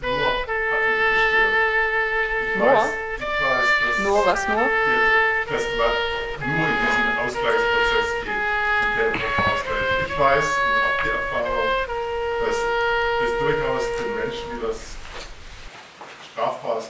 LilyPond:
\new Staff \with { instrumentName = "oboe" } { \time 4/4 \tempo 4 = 131 b'4 a'2.~ | a'2. d''4~ | d''4 c''8 g'8 a'2 | ais'2 gis'2 |
ais'2 gis'2 | cis''4 c''4 cis''2~ | cis''4 c''4 ais'2~ | ais'1 | }